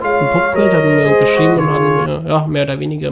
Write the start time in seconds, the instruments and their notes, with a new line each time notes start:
0.00 tuba G#3, trombone F4, horn C#5, trumpet F5
0.52 tuba F#3, trombone A#4, trumpet D#5
1.04 tuba G#3, trombone G#4, horn C5
1.35 trombone F#4
1.55 tuba C#3, trombone F4, horn G#4, trumpet C#5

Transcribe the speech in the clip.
einen Puck geholt, hat ihn mir unterschrieben und hat ihn mir, ja, mehr oder weniger